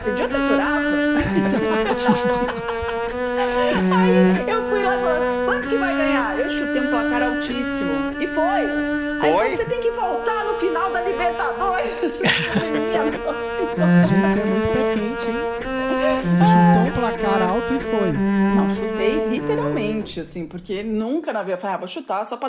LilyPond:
\new Staff \with { instrumentName = "cello" } { \time 4/4 \tempo 4 = 96 b8 cis'8 d'4 g8 a8 b4 | ais4 b4 fis4 b4~ | b4 cis'4 d'2 | cis'4 d'2 ais4~ |
ais1 | a4 ais4 f8 g8 a4 | ais4 c'4 f4 ais8 a8 | ais8 a8 g4 a4 d4 | }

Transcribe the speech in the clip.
pediu, eu triturava. Aí eu fui lá e falei, quanto que vai ganhar? Eu chutei um placar altíssimo. E foi. Foi? Aí você tem que voltar no final da Libertadores. Minha nossa senhora. Gente, você é muito pé quente, hein? Você Ai. chutou um placar alto e foi. Não, chutei literalmente, assim, porque nunca na vida eu falei, ah, vou chutar só pra